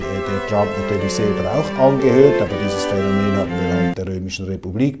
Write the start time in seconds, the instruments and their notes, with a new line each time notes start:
0.00 cello C4, viola G4, violin C5 E5
0.24 cello B3
0.51 cello A3, viola A4
0.73 cello G3
0.99 cello F#3, violin D5
1.50 cello G3
1.73 viola G4, violin A#4
1.96 cello A3, violin A4 C5
2.21 viola F4
2.46 cello B3, viola D#4, violin G4 D5
2.73 viola D4
2.96 cello C4, viola C4, violin E5
3.47 cello F3, violin A4 F5